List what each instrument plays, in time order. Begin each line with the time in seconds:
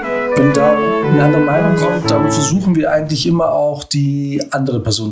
0.00 double bass G#3, horn B3, violin B4, trumpet E5
0.30 trumpet D5
0.52 double bass A3, horn C#4, trumpet C#5
0.76 horn E4, violin A4
1.02 double bass D3, horn F#4, trumpet B4
1.26 horn B3
1.52 double bass E3, horn E4, violin G#4
1.77 horn D4
2.01 double bass A2, horn C#4, violin E4, trumpet A4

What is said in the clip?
wenn da eine andere Meinung kommt, dann versuchen wir eigentlich immer auch die andere Person